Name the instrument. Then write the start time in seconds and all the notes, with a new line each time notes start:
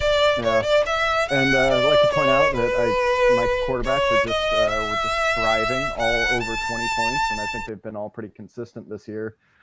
violin
0.00 D5
0.43 C#5
0.63 D5
0.85 E5
1.28 F#5
1.69 D5
2.10 C#5
2.53 B4
3.84 C#5
4.27 D#5
4.68 E5
5.99 F#5
6.40 A5